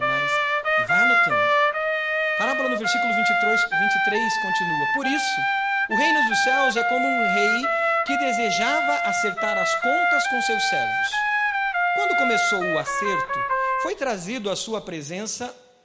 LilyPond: \new Staff \with { instrumentName = "trumpet" } { \time 4/4 \tempo 4 = 138 d''4. dis''8 f''4 d''4 | dis''2~ dis''8 f''4.~ | f''8 g''4 a''2 g''8~ | g''4. a''4 g''4 f''8~ |
f''4. e''4 f''4.~ | f''4. e''4 f''4 g''8~ | g''4. gis''4 g''8 f''4~ | f''4 dis''8 cis''8 c''8 cis''8 c''4 | }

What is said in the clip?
mais e vai anotando. Parábola no versículo 23, 23 continua: Por isso, o reino dos céus é como um rei que desejava acertar as contas com seus servos. Quando começou o acerto, foi trazido à sua presença